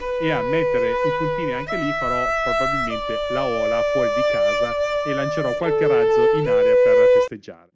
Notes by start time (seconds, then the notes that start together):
0.00 B4
1.67 E5
2.89 D5
5.63 A4
6.45 B4